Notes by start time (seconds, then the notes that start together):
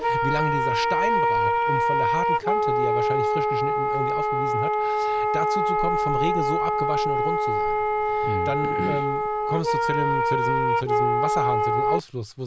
0.00 A#4
2.42 G#4
9.62 A#4
10.85 G#4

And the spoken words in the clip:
Wie lange dieser Stein braucht, um von der harten Kante, die er wahrscheinlich frisch geschnitten irgendwie aufgewiesen hat, dazu zu kommen, vom Regen so abgewaschen und rund zu sein. Dann ähm, kommst du zu, dem, zu, diesem, zu diesem Wasserhahn, zu diesem Ausfluss, wo